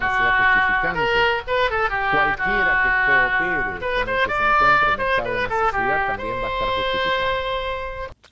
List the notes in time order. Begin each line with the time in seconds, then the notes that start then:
0.00 F#4
0.94 A#4
1.47 B4
1.70 A4
1.89 G4
2.37 F#4
3.81 B4
4.06 C5
4.27 D5
4.98 C5
5.24 B4
5.49 A4
5.72 G4
6.18 C5